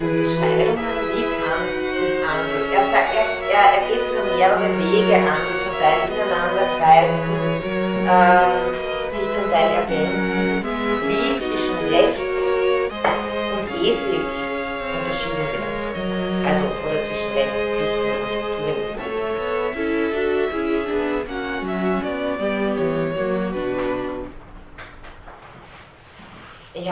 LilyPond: <<
  \new Staff \with { instrumentName = "violin" } { \time 4/4 \tempo 4 = 79 b'4 e''4 fis''4 e''4 | fis''8 e''8 dis''4 cis''4 fis''8 e''8 | dis''4 cis''2 dis''4 | e''4 fis''4 e''4 dis''4 |
cis''4 dis''4 f''2~ | f''4 dis''2.~ | dis''4 e''2. | fis''8 e''8 d''4 cis''4 b'4 | }
  \new Staff \with { instrumentName = "violin" } { \time 4/4 gis'8 a'8 b'4. c''8 cis''4~ | cis''4 b'4 ais'4 cis''4 | b'2 ais'4 b'4~ | b'4 ais'4 gis'4 fis'8 gis'8 |
ais'4 c''4 cis''2~ | cis''2 c''2~ | c''4 cis''4 a'4 gis'4 | fis'4. g'4 fis'4. | }
  \new Staff \with { instrumentName = "viola" } { \time 4/4 e'8 fis'8 gis'4 fis'4 gis'4 | fis'1~ | fis'4 gis'4 fis'2 | gis'4 cis'4 b8 cis'8 dis'8 e'8 |
fis'4 gis'2. | ais'2 gis'2~ | gis'4 a'4 e'8 fis'8 e'8 d'8 | cis'4. b4 ais8 d'4 | }
  \new Staff \with { instrumentName = "cello" } { \time 4/4 e4 e'4 dis'4 cis'4 | ais4 b4 fis4 ais4 | b4 e4 fis4 b8 ais8 | gis4 fis4 gis8 ais8 b4 |
ais4 gis4 cis'4. c'8 | ais8 gis8 fis4 gis2~ | gis4 a8 b8 cis'8 d'8 cis'8 b8 | ais8 fis8 b8 g8 e8 fis8 b,4 | }
>>